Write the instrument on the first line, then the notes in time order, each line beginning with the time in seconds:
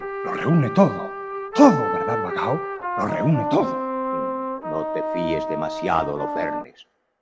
trombone
0.00 G4
1.52 A4
2.28 G4
2.82 F4
3.07 D#4
3.32 D4
3.60 C4
4.61 D#4
6.17 D4